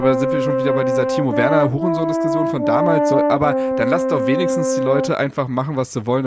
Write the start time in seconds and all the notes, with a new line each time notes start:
0.00 C4
1.28 D4
1.71 E4
2.57 D4
3.41 C4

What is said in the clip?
Aber da sind wir schon wieder bei dieser Timo Werner Hurensohn-Diskussion von damals. Aber dann lasst doch wenigstens die Leute einfach machen, was sie wollen.